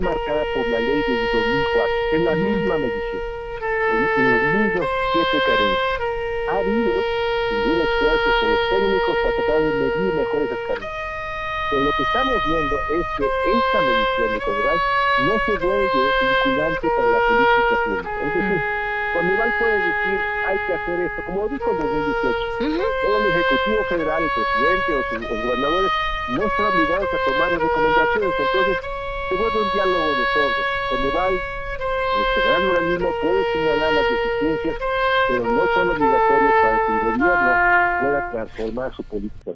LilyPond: \new Staff \with { instrumentName = "oboe" } { \time 4/4 \tempo 4 = 50 ais'2. a'4 | c''4 ais'2.~ | ais'4 dis''2 c''4 | cis''4 c''4 ais'4 gis'4~ |
gis'2 ais'4 c''4 | cis''4 dis''4 cis''8 c''8 ais'8 c''8 | cis''2~ cis''8 c''4 ais'8~ | ais'4 c''8 ais'8 a'4 f'4 | }